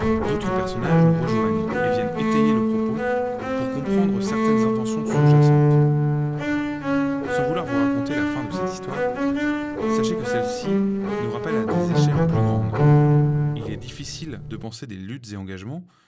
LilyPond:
\new Staff \with { instrumentName = "double bass" } { \time 4/4 \tempo 4 = 141 a8 gis8 fis4 e4 a4 | b4 a2 b4 | c'4 g4 a2 | d2. d'4 |
cis'4 b4 cis'4 d'4 | fis4 b8 cis'8 d'4 a4 | b4 g4 gis4 a8 f8 | d8 e8 a,4 d2 | }